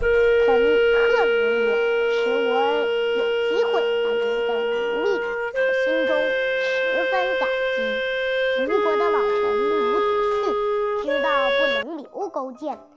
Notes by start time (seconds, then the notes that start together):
0.01 A#4
5.53 C5
8.67 G#4
11.07 C#5